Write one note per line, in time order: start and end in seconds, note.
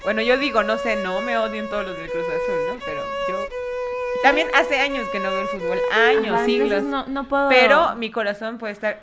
0.00 2.07 C#5
2.07 2.77 B4
2.80 3.49 C#5
3.50 4.88 B4
4.88 5.58 C#5
5.59 5.94 B4
5.94 6.28 A4
6.28 6.97 G#4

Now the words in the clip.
Bueno, yo digo, no sé, no me odien todos los del Cruz Azul, ¿no? Pero yo también hace años que no veo el fútbol, años, ajá, siglos. no, no puedo... Pero mi corazón puede estar.